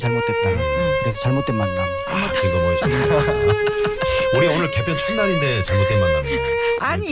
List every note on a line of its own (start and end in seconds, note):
0.00 0.56 A#4
0.56 1.13 C5
1.13 2.27 C#5
2.27 2.84 C5
2.84 3.96 G#4
3.96 4.53 C5
4.53 5.66 C#5
5.66 6.23 C5
6.24 6.79 A#4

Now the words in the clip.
잘못됐다. 음. 그래서 잘못된 만남. 아, 긴거 모셨습니다. 우리 오늘 개편 첫날인데 잘못된 만남이네요. 아니,